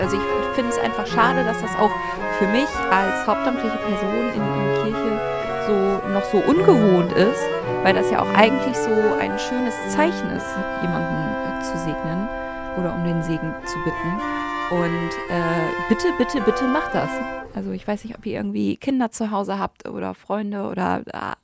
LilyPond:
<<
  \new Staff \with { instrumentName = "clarinet" } { \time 4/4 \tempo 4 = 110 cis''2 gis''4 ais''4 | gis''4 fis''4 e''8 dis''4. | cis''4 e''2 d''8 cis''8 | d''4 cis''4 b'4 d''8 e''8 |
fis''4 g''2.~ | g''1~ | g''4 a''4 ais''2 | a''2 g''2 | }
  \new Staff \with { instrumentName = "viola" } { \time 4/4 gis'4 ais'4 cis''2 | c''4 cis''8 dis''8 cis''4. c''8 | gis'4 cis''2 b'4~ | b'4 ais'4 fis'4 b'4 |
a'4 b'2 c''4~ | c''1~ | c''2 d''4 c''4~ | c''2 d''4 c''4 | }
  \new Staff \with { instrumentName = "trombone" } { \time 4/4 f'4. fis'8 gis'4 fis'8 f'8 | dis'4 cis'8 dis'8 e'8 fis'8 gis'4 | e'4 gis'4 fis'2 | g'8 e'8 cis'8 d'16 e'16 d'2~ |
d'2. e'4~ | e'1~ | e'4 f'2 g'4 | f'2. e'4 | }
  \new Staff \with { instrumentName = "double bass" } { \time 4/4 cis'8 c'8 ais4 f4 fis4 | gis4 ais8 c'8 cis'4 gis4 | cis4 cis'8 b8 ais4 b4 | e4 fis4 b,4 g4 |
d'8 cis'8 b4 g4 c'4~ | c'1~ | c'4 f'8 e'8 d'4 e'4 | f'2 b4 c'4 | }
>>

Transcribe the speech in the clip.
Also ich finde es einfach schade, dass das auch für mich als hauptamtliche Person in, in Kirche so noch so ungewohnt ist, weil das ja auch eigentlich so ein schönes Zeichen ist, jemanden äh, zu segnen oder um den Segen zu bitten. Und äh, bitte, bitte, bitte macht das. Also ich weiß nicht, ob ihr irgendwie Kinder zu Hause habt oder Freunde oder äh,